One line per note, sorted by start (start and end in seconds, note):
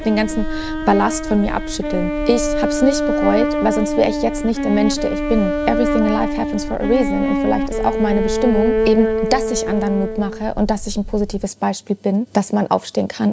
0.00 1.80 D#4
1.80 4.53 D4
4.54 4.95 C#4
4.95 6.77 D4
6.81 7.69 C#4
7.69 10.42 A3